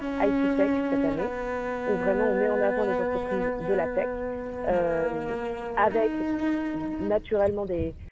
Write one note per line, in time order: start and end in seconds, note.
0.00 1.18 C#4
1.18 4.71 B3
4.72 5.89 A#3
5.91 7.09 D#4